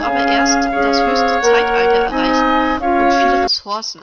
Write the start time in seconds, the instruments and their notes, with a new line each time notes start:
0.00 bassoon C#3, clarinet C#4, oboe G#4, flute F5
0.71 bassoon C#4, clarinet G#4, oboe C#5
1.05 bassoon C4
1.40 bassoon A#3, clarinet A#4, flute F#5
2.09 bassoon C4, clarinet D#4, oboe D#5, flute G#5
2.78 bassoon C#4, clarinet F4, oboe C#5, flute F5
3.16 clarinet F#4